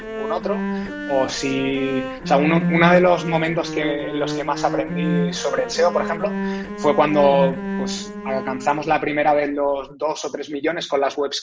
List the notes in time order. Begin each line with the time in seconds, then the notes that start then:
0.00 A3
0.41 G3
0.87 D4
1.32 A#3
1.74 C4
2.23 F3
3.07 A#3
3.54 D#3
4.00 D3
4.42 D#3
4.88 F3
5.34 A#3
5.75 G#3
6.19 G3
6.66 G#3
7.08 G3
7.31 F3
7.53 G3
7.99 G#3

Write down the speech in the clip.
ningún otro, o si, o sea, uno, de los momentos que, en los que más aprendí sobre el SEO, por ejemplo, fue cuando pues alcanzamos la primera vez los dos o tres millones con las webs